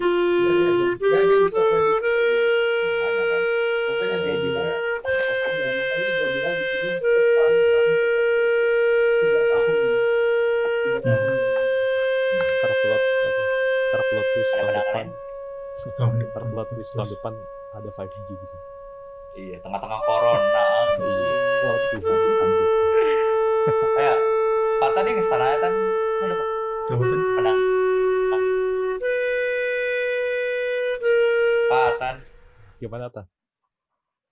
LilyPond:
\new Staff \with { instrumentName = "clarinet" } { \time 4/4 \tempo 4 = 60 f'4 g'8 a'8 ais'2~ | ais'4 c''2 ais'4~ | ais'2. c''4~ | c''2. cis''4~ |
cis''1 | d''4 cis''4 a'2~ | a'2. fis'4~ | fis'4 b'2 ais'4 | }